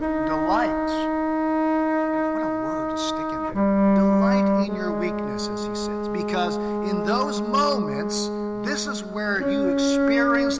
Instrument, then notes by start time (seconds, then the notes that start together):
bassoon
0.00 D#4
3.54 G3
4.66 G#3
9.39 C#4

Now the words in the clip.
delight. And what a word to stick in there. Delight in your weaknesses, he says, because in those moments, this is where you experience